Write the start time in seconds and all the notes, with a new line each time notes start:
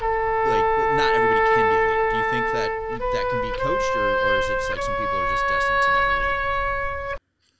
0.00 A4
2.99 B4
3.57 C5
4.76 C#5